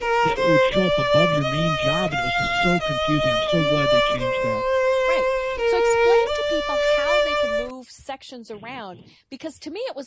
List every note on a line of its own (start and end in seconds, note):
0.00 0.35 A#4
0.36 0.71 C5
0.71 1.40 D5
1.40 2.10 D#5
2.11 2.80 F5
2.80 3.48 D#5
3.48 4.17 D5
4.19 5.57 C5
5.57 6.26 A#4
6.26 7.66 D5